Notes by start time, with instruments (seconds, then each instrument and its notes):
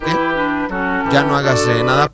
0.00 bassoon E3, clarinet E4, oboe G4, flute B4
0.34 clarinet D4
0.68 bassoon F#3, clarinet C#4, oboe F#4, flute A4
1.04 bassoon E3, oboe G4
1.38 bassoon D3, clarinet F#4, oboe A4, flute D5
1.74 oboe B4